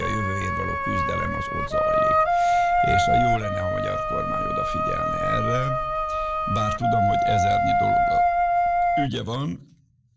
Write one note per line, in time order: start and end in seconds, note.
0.00 1.70 C#5
1.70 2.25 D#5
2.25 3.38 F5
3.40 6.79 D#5
6.80 9.06 F5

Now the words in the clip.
a jövőért való küzdelem az ott zajlik. És a jó lenne, ha a magyar kormány odafigyelne erre, bár tudom, hogy ezernyi dolog ügye van,